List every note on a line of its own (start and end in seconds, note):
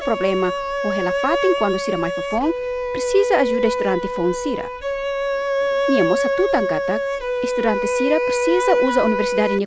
0.00 2.40 C#5
2.41 4.81 B4
4.81 7.21 C#5
7.21 9.59 B4